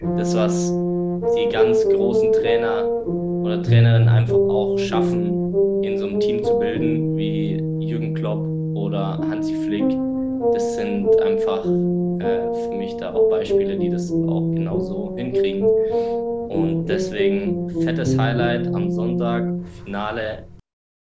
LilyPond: \new Staff \with { instrumentName = "tuba" } { \time 4/4 \tempo 4 = 98 f2 ais8 a8 g8 a8 | ais4 f4 ais,4 g4 | f4 g4 gis8 ais8 dis4~ | dis2. dis'4 |
c'4 ais4 a4 f4 | ais4. a8 g8 f8 e4 | fis4 g8 a8 ais4 e8 fis8 | g8 f8 e8 c8 f2 | }